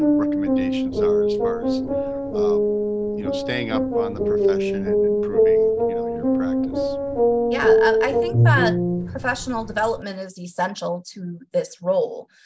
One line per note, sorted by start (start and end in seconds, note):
0.00 0.46 D4
0.46 0.92 C4
0.95 1.40 G#3
1.40 1.62 A#3
1.62 1.85 C4
1.87 2.31 C#4
2.31 3.24 G#3
3.24 3.70 C#4
3.71 3.91 C4
3.91 4.14 A#3
4.18 4.39 G#3
4.39 4.85 G3
4.85 5.31 G#3
5.33 5.77 A3
5.77 6.22 A#3
6.22 6.68 C4
6.73 7.15 C#4
7.15 7.62 A#3
7.62 8.08 A3
8.12 8.32 A#3
8.32 8.55 A#2
8.56 9.02 F3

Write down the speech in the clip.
recommendations are as far as, uh, you know, staying up on the profession and improving, you know, your practice. Yeah, I think that professional development is essential to this role